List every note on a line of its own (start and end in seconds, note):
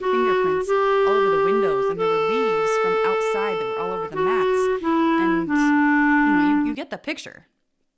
0.01 0.65 F#4
0.65 1.96 G4
1.96 4.10 A4
4.13 4.79 F#4
4.80 5.46 E4
5.46 6.75 D4